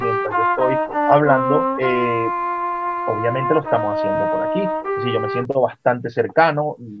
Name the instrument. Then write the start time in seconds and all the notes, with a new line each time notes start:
trombone
0.00 G4
0.31 F4
0.58 D#4
0.92 D4
1.23 C4
1.81 F4
3.64 D#4
4.84 G4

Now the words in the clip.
mientras yo estoy hablando, eh, obviamente lo estamos haciendo por aquí. Es yo me siento bastante cercano,